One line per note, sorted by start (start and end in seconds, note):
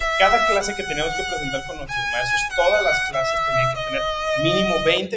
0.00 0.60 E5
0.60 1.85 F#5
1.88 2.50 G#5
2.50 3.12 F#5
3.12 3.74 E5
3.74 4.98 D#5